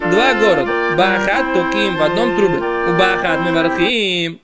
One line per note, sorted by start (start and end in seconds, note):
0.00 0.32 D4
0.00 1.28 F4
0.00 0.64 A4
0.00 0.66 F5
0.32 0.64 C4
0.64 0.97 A#3
0.64 0.97 D5
0.64 1.94 G5
0.97 1.30 G3
0.97 1.30 A#4
1.30 1.97 C4
1.30 1.94 E4
1.30 2.60 C5
1.94 2.59 F3
1.94 3.24 F4
1.94 2.59 A5
2.59 3.24 A#3
2.59 3.25 D5
2.59 3.90 G5
3.25 3.90 C4
3.25 3.91 E4
3.25 3.57 C5
3.58 3.90 G4